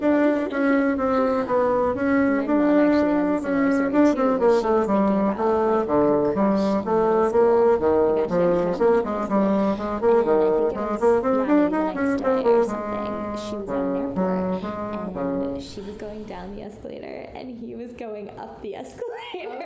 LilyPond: \new Staff \with { instrumentName = "bassoon" } { \time 4/4 \tempo 4 = 123 d'4 cis'4 c'4 b4 | cis'4 d'2 cis'4 | d'8 c'8 ais8 a8 g4 a4 | d4 g4 a4 ais4 |
dis4 f4 ais8 gis8 g4 | gis8 ais8 dis4 gis8 ais8 c'8 d'8 | dis'8 cis'8 c'8 ais8 gis2 | cis4 fis4 gis4 cis4 | }